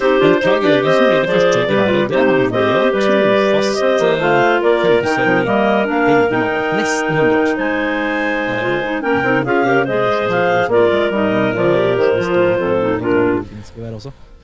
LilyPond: <<
  \new Staff \with { instrumentName = "clarinet" } { \time 4/4 \tempo 4 = 143 c''4. d''8 dis''4 d''4~ | d''4 c''4 dis''4 d''4~ | d''4 dis''4 f''4 d''4 | g''4 dis''4 f''4 g''4~ |
g''2 gis''2~ | gis''4. g''4 f''4 dis''8~ | dis''8 f''4 d''4 dis''4 d''8~ | d''8 c''2~ c''8 ais'4 | }
  \new Staff \with { instrumentName = "clarinet" } { \time 4/4 g'4 c''8 b'8 c''2 | b'4 g'4 c''4 b'4~ | b'4 c''2 ais'4~ | ais'1~ |
ais'2 c''2~ | c''4. ais'4 gis'8 ais'8 c''8~ | c''4. ais'2~ ais'8~ | ais'2 a'4 f'4 | }
  \new Staff \with { instrumentName = "clarinet" } { \time 4/4 dis'8 f'8 g'2 gis'4 | g'8 f'8 dis'4 g'2~ | g'2 f'2 | dis'4 ais4 d'4 dis'4~ |
dis'1~ | dis'8 f'8 dis'8 cis'8 dis'8 f'8 g'8 gis'8~ | gis'4. f'4 dis'4 f'8 | g'4 f'4. dis'8 d'4 | }
  \new Staff \with { instrumentName = "bassoon" } { \time 4/4 c'8 d'8 dis'8 d'8 c'4 f4 | g4 c4 c'4 g4~ | g4 c'8 ais8 a4 ais4 | dis8 f8 g4 ais4 dis'4~ |
dis'4 dis4 gis2~ | gis4. ais8 c'8 cis'4 gis8~ | gis8 f4 ais8 gis8 g4 f8~ | f8 dis8 f4 f,4 ais,4 | }
>>